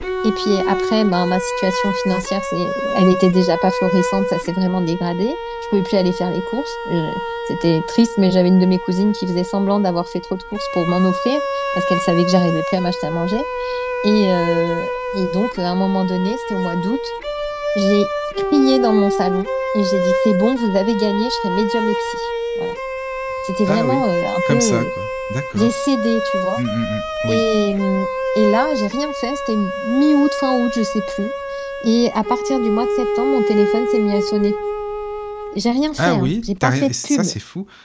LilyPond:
\new Staff \with { instrumentName = "violin" } { \time 4/4 \tempo 4 = 54 fis'4 b'4 cis''4 b'4 | ais'1~ | ais'4. cis''2 b'8~ | b'2 ais'4. d''8~ |
d''8 g'4 c''4 ais'4.~ | ais'8 c''2~ c''8 cis''4 | dis''4 c''4 cis''2~ | cis''4 gis'2. | }